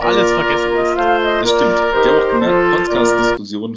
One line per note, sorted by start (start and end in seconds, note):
0.00 0.48 A#2
0.00 1.92 F4
0.00 0.95 A#4
0.00 0.72 D5
0.48 0.96 A#3
0.74 0.95 D#5
0.95 1.43 A3
0.95 1.44 C5
0.95 1.20 F5
1.22 1.46 D#5
1.43 1.91 A#3
1.43 2.40 A#4
1.43 1.92 D5
1.92 2.42 D#3
1.92 2.41 G4
1.92 2.87 C5
2.40 2.89 F3
2.40 3.37 F4
2.40 2.88 A4
2.87 3.37 A#2
2.87 3.37 A#4
2.87 3.36 D5